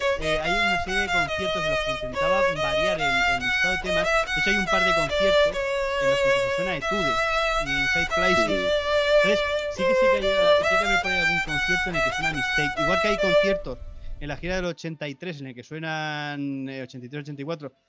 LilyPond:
\new Staff \with { instrumentName = "violin" } { \time 4/4 \tempo 4 = 141 cis''8 dis''8 f''4 fis''8 f''8 dis''4~ | dis''4 cis''4 dis''4 f''4 | fis''4 dis''8 e''8 fis''4 e''4 | d''4 cis''2. |
e''2 fis''4 e''4 | d''2. c''4 | d''4 e''8 f''8 g''4 fis''4 | e''8 fis''16 g''16 fis''4 e''4 d''4 | }